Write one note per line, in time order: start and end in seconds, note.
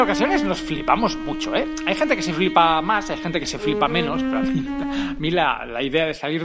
0.00 0.51 D4
0.53 3.59 D#4
3.59 3.84 G#3
3.86 4.12 A#3
4.12 4.63 C4
4.65 5.16 C#4